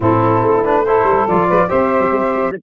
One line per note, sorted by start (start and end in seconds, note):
0.00 0.42 A2
0.00 0.64 C4
0.00 0.81 E4
0.00 0.64 A4
0.42 1.03 A3
0.64 0.85 D4
0.64 0.84 B4
0.84 1.29 E4
0.84 1.47 A4
0.84 1.27 C5
1.03 1.24 G3
1.27 1.69 F3
1.27 1.68 F4
1.27 1.69 D5
1.47 1.68 B4
1.68 2.51 C4
1.68 2.51 G4
1.68 2.51 C5
1.68 2.51 E5